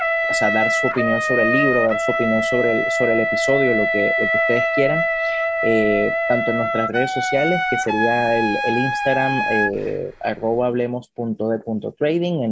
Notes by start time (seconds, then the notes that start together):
0.00 E5
0.96 D#5
1.89 E5
6.93 F#5
7.87 G#5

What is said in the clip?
o sea, dar su opinión sobre el libro, dar su opinión sobre el, sobre el episodio, lo que, lo que ustedes quieran, eh, tanto en nuestras redes sociales, que sería el, el Instagram, eh, arroba hablemos.de.trading, en